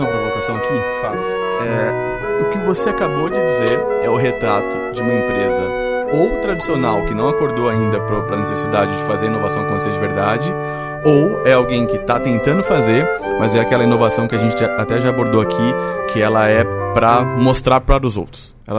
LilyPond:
<<
  \new Staff \with { instrumentName = "trumpet" } { \time 4/4 \tempo 4 = 109 fis''4 dis''4 cis''4 b'4~ | b'4 cis''4 dis''4 e''4~ | e''4 dis''4 fis''4 e''4~ | e''4 cis''4. d''4.~ |
d''1~ | d''2 e''4 f''4 | g''2 f''4 e''4 | d''2. c''4 | }
  \new Staff \with { instrumentName = "horn" } { \time 4/4 cis''4 b'4 ais'4 fis'4 | gis'4 fis'2 gis'4 | fis'2. e'4 | gis'4 a'2.~ |
a'1 | b'8 c''8 d''4 c''2 | b'4 c''4 d''4 c''4~ | c''2 b'4 g'4 | }
  \new Staff \with { instrumentName = "trombone" } { \time 4/4 fis'2~ fis'8 e'8 dis'4 | e'4 cis'4 b2 | cis'4 b2. | e'2. fis'4~ |
fis'1 | g'2. a'4 | d'2 g'2 | a'4 g'4. f'8 e'4 | }
  \new Staff \with { instrumentName = "tuba" } { \time 4/4 ais4 b4 fis4 b,4 | gis4 ais4 b8 a8 gis4 | ais4 b2 gis4 | e4 a4 a,4 d4~ |
d1 | g8 a8 b8 g8 c'8 b8 a4 | g4 a4 b4 c'4 | f4 g4 g,4 c4 | }
>>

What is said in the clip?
uma provocação aqui? Faça. É, o que você acabou de dizer é o retrato de uma empresa ou tradicional que não acordou ainda para a necessidade de fazer a inovação acontecer de verdade, ou é alguém que está tentando fazer, mas é aquela inovação que a gente até já abordou aqui, que ela é para mostrar para os outros. Ela